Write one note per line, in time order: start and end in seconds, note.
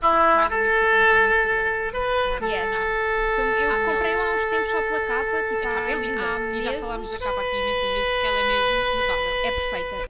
0.02 0.50 E4
0.50 1.93 A4
1.93 2.41 B4
2.41 7.20 A4
7.20 10.07 B4